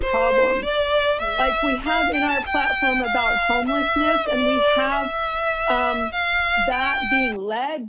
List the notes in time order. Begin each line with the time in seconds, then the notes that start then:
0.01 C5
0.62 D5
1.19 E5
1.85 F5
2.13 G5
2.28 A5
2.45 G5
3.03 F5
3.67 E5
4.26 D5
4.90 E5
6.11 F5
6.71 G5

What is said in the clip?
problems. Mm-hmm. Like we have in our platform about homelessness, and we have um, that being led